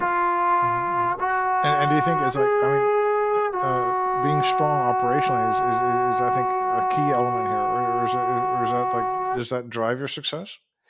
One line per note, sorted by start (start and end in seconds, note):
0.00 1.18 F4
1.19 2.35 F#4
2.35 3.52 G#4
3.52 9.40 F#4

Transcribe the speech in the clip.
Mm-hmm, mm-hmm. And and do you think it's like I mean, uh, being strong operationally is, is is I think a key element here, or, is it or is that like does that drive your success?